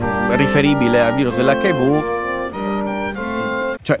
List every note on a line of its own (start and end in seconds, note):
0.00 1.26 G3
0.00 0.30 A#3
0.00 0.61 D4
0.00 0.31 G4
0.31 0.63 C4
0.31 0.62 A4
0.61 1.26 D4
0.61 1.24 G4
0.61 1.27 A#4
1.25 1.88 A3
1.25 1.90 C4
1.25 2.51 F4
1.25 1.92 C5
1.88 2.51 A#3
1.88 2.20 A#3
1.88 2.52 D5
2.20 2.52 C4
2.51 3.15 G3
2.51 3.15 D4
2.51 3.14 A#4
2.51 2.83 D#5
2.86 3.14 G5
3.14 3.77 A3
3.14 3.77 C4
3.14 3.77 C5
3.14 3.77 F5